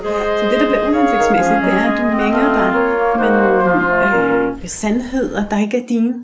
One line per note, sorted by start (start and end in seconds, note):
0.00 0.92 G#3
0.00 1.35 G#4
0.00 0.91 C5
0.00 0.93 D#5
0.91 1.15 C#3
0.91 1.35 C#5
0.91 1.60 F5
1.18 1.36 D#3
1.35 1.59 F3
1.35 2.06 C#4
1.35 2.14 G#4
1.60 1.84 F#3
1.60 2.73 D#5
1.84 2.29 G#3
2.06 2.96 C4
2.18 2.29 F#4
2.31 2.72 A3
2.31 3.18 F4
2.72 3.17 A#3
2.72 3.17 C#5
2.96 3.86 A#3
3.17 3.63 D#3
3.17 3.63 F#4
3.17 4.08 C5
3.64 4.09 F3
3.64 4.55 F4
3.87 4.09 A3
4.09 4.56 A#2
4.09 4.57 C#4
4.09 4.54 A#4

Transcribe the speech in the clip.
Ja. Så det, der bliver uhensigtsmæssigt, det er, at du mænger dig med nogle øh, sandheder, der ikke er dine.